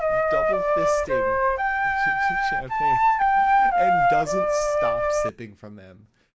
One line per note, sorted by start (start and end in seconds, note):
0.00 0.52 D#5
0.52 1.05 D5
1.08 1.57 C5
1.57 2.63 G5
2.69 3.19 A5
3.19 3.71 G5
3.71 4.24 F5
4.25 5.29 D5